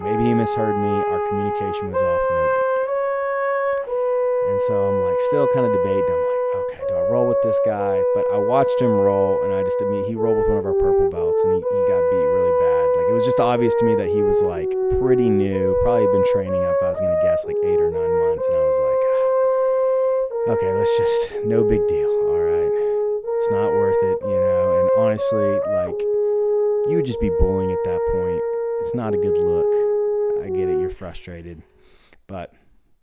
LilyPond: \new Staff \with { instrumentName = "horn" } { \time 4/4 \tempo 4 = 62 gis'2 c''4 cis''4 | b'2. cis''4 | b'2~ b'8 a'8 g'8 a'8 | b'2 ais'8 gis'8 fis'4 |
b'4 cis''8 dis''8 gis'8 ais'8 c''4~ | c''4 ais'4 gis'2 | ais'4 c''4 cis''8 dis''16 gis'4~ gis'16 | ais'2 gis'4. fis'8 | }